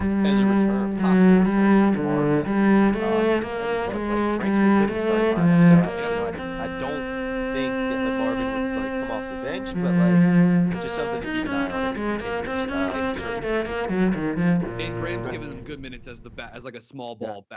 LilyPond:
\new Staff \with { instrumentName = "cello" } { \time 4/4 \tempo 4 = 123 g2 fis4 g4 | d4 g4 a4 ais4 | gis4 g4 a4 f4 | ais4 c'2.~ |
c'1 | f2 ais4 dis'8 cis'8 | c'8 gis8 ais8 c'8 cis'8 c'8 ais8 a8 | ais8 fis8 dis8 f8 ais,2 | }